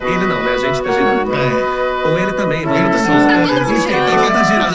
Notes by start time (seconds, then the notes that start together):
0.00 B2 F#4 B4 D#5
0.43 B3
0.62 E5
0.83 A#3 C#5 F#5
1.24 B3 B4 D#5
2.59 C#4 E4 A4 E5
3.03 D4 F#5
3.47 B3 B4 G#5
3.65 E4 C#5
3.89 F#4 D5 F#5
4.09 A3
4.27 G#3 B3 E5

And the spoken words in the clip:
Ele não, né? A gente tá girando, né? É. Ou ele também, em volta Ele do também, Sol. Tá todo mundo Enfim, girando. todo mundo tá A girando.